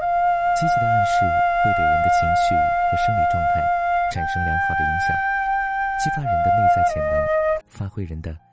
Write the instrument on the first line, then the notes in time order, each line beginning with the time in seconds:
flute
0.00 F5
4.14 G5
6.22 F5
6.88 D#5